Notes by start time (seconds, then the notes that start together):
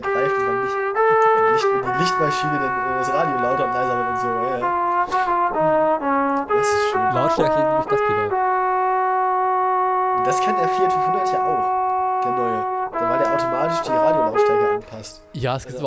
0.03 G4
0.95 A4
1.60 G4
1.85 F#4
4.61 F4
5.11 F#4
5.27 F4
5.54 D#4
6.00 C#4
6.49 G#4
6.93 F#4
7.14 E4
7.40 D#4
7.87 G#4
8.30 F#4
12.93 E4
13.86 D#4
14.34 G#4